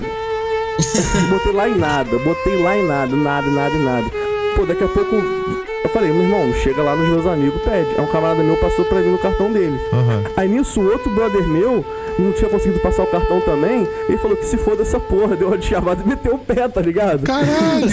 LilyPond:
\new Staff \with { instrumentName = "violin" } { \time 4/4 \tempo 4 = 117 a'2 ais'4 gis'8 ais'8 | c''2 ais'2 | gis'4 fis'2 a'4~ | a'4 b'4 a'2~ |
a'1~ | a'4 b'2 a'4~ | a'1~ | a'1 | }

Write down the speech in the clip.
pô, botei lá em nada, botei lá em nada, nada, nada nada. Pô, daqui a pouco. Eu falei, meu irmão, chega lá nos meus amigos, pede. Aí um camarada meu passou pra mim no cartão dele. Aham. Aí nisso, o outro brother meu não tinha conseguido passar o cartão também. Ele falou que se for dessa porra, deu uma de chavada e meteu o pé, tá ligado? Caralho!